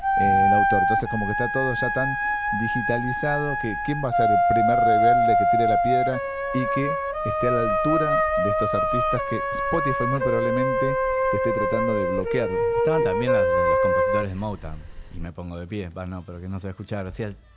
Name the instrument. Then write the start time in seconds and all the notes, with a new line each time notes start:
flute
0.00 G5
1.04 G#5
4.08 F5
6.11 C#5
7.13 D#5
9.16 C#5
10.19 C5
12.24 A#4
13.25 C5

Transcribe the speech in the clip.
eh, el autor. Entonces como que está todo ya tan digitalizado que quién va a ser el primer rebelde que tire la piedra y que esté a la altura de estos artistas que Spotify muy probablemente te esté tratando de bloquear. Estaban también las- los compositores de Motown. Y me pongo de pie, va, no, pero que no se va a escuchar.